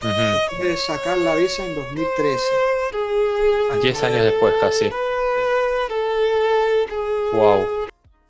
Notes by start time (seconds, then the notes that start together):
0.01 D#5
0.48 C#5
1.97 C5
2.92 G#4
3.93 A4
4.90 B4
5.89 A4
6.89 G#4